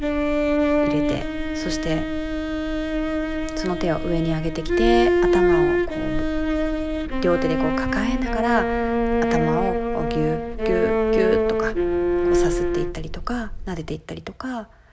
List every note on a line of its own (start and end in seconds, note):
0.00 1.18 D4
1.18 4.68 D#4
4.68 5.86 F4
5.89 7.07 D#4
7.09 8.24 C4
8.24 10.57 A#3
10.57 11.75 A3
11.75 12.93 F3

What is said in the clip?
入れてそしてその手を上に上げてきて頭をこう両手でこう抱えながら頭をギュッギュッギュッとかこうさすっていったりとか撫でていったりとか、